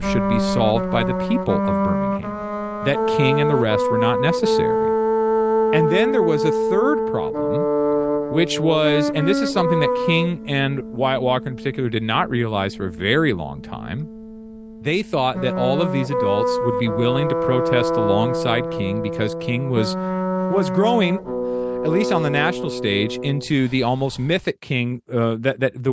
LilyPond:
\new Staff \with { instrumentName = "bassoon" } { \time 4/4 \tempo 4 = 82 g4 fis4 g4 gis4 | a4 b4 a2~ | a2 d2 | d'8 cis'8 b4 a2~ |
a1~ | a4 fis4 b4 e4~ | e2. fis4~ | fis4 b,2. | }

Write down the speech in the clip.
should be solved by the people of Birmingham, that King and the rest were not necessary. And then there was a third problem, which was, and this is something that King and Wyatt Walker in particular did not realize for a very long time. They thought that all of these adults would be willing to protest alongside King because King was was growing at least on the national stage, into the almost mythic king uh, that, that the